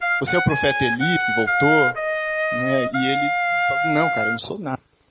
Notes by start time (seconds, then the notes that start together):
0.00 F5
0.26 F#5
0.49 G#5
0.99 F#5
1.46 F5
1.95 D#5
2.92 F5